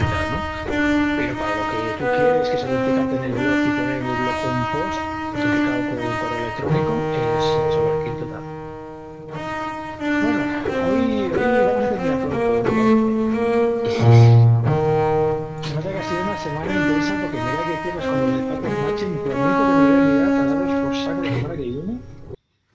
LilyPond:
\new Staff \with { instrumentName = "double bass" } { \time 4/4 \tempo 4 = 90 dis'4 d'4 dis'4 b4 | c'4 d'4 dis'2 | d'4 dis'4 dis2~ | dis2 dis'4 d'4 |
c'4 b4 c'8 ais8 a4 | ais4 ais,4 dis2 | dis'4 d'4 dis'4 c'4 | gis4 cis'2. | }